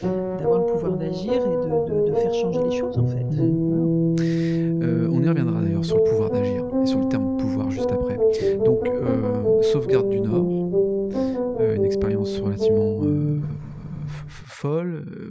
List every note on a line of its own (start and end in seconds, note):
0.02 0.43 F#3
0.43 0.84 A#3
0.84 1.26 F#3
1.27 1.69 B3
1.69 1.88 A#3
1.88 2.09 G#3
2.12 2.52 A#3
2.52 2.94 B3
2.95 3.37 B2
3.38 5.88 E3
5.88 6.29 A3
6.29 6.71 B3
6.71 7.76 C4
7.77 8.17 B3
8.17 8.38 A3
8.40 8.59 G3
8.59 8.80 A3
8.81 9.02 B3
9.05 9.22 C4
9.22 9.42 B3
9.42 9.84 A3
9.86 10.28 G3
10.30 10.71 F3
10.71 11.13 G3
11.13 11.33 C4
11.33 11.54 B3
11.54 11.75 A3
11.76 12.59 G3
12.59 12.98 A3
12.98 13.40 D3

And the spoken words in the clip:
d'avoir le pouvoir d'agir et de, de, de, faire changer les choses en fait. Voilà. Euh, on y reviendra d'ailleurs sur le pouvoir d'agir et sur le terme pouvoir juste après. Donc, euh, sauvegarde du Nord, euh, une expérience relativement folle,